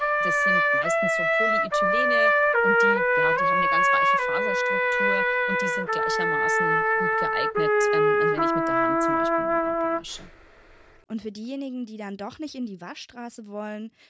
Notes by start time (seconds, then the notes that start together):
0.00 D5
0.84 E5
1.71 D5
2.54 A#4
2.95 B4
3.36 C#5
4.18 B4
5.87 A4
7.55 G#4
8.37 E4